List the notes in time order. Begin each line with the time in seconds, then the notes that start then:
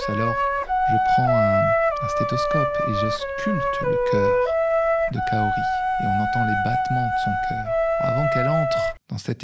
0.00 C#5
0.66 F#5
1.26 E5
1.90 D5
3.19 C#5
3.83 B4
4.46 E5
5.15 F#5
7.65 E5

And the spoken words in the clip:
Alors, je prends un, stéthoscope et j'ausculte le cœur de Kaori et on entend les battements de son cœur avant qu'elle entre dans cet